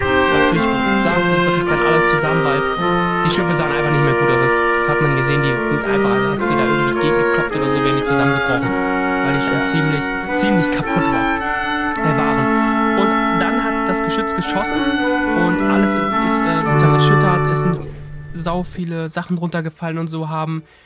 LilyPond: <<
  \new Staff \with { instrumentName = "oboe" } { \time 4/4 \tempo 4 = 108 c''4 f''4 c''4 d''4 | dis''2 d''2~ | d''2~ d''8 dis''4 f''8~ | f''8 cis''4 dis''4 f''4 fis''8~ |
fis''2.~ fis''8 g''16 a''16 | g''8 fis''4 e''2~ e''8~ | e''2 fis''2 | e''2 d''2 | }
  \new Staff \with { instrumentName = "trumpet" } { \time 4/4 g'4 c''2 ais'4~ | ais'4 a'4 ais'2~ | ais'2.~ ais'8 c''8~ | c''8 ais'4 gis'2 ais'8~ |
ais'2~ ais'8 b'4 a'8~ | a'1~ | a'2. b'4~ | b'4 a'2. | }
  \new Staff \with { instrumentName = "clarinet" } { \time 4/4 dis'8 d'8 c'4 f'2 | g'4 f'2.~ | f'2~ f'8 g'4 f'8~ | f'4. dis'4 cis'4.~ |
cis'2~ cis'8 d'4 e'8~ | e'8 d'4 cis'2~ cis'8~ | cis'2 d'2~ | d'4 cis'4 fis'2 | }
  \new Staff \with { instrumentName = "double bass" } { \time 4/4 c'8 ais8 a8 g8 f4 ais4 | c'4 f4 ais2~ | ais2 a8 g4 a8~ | a8 ais4 c'4 cis'4 fis8~ |
fis2~ fis8 b4 cis'8~ | cis'8 d'4 a2~ a8~ | a2 d'8 cis'8 b8 a8 | g4 a4 d2 | }
>>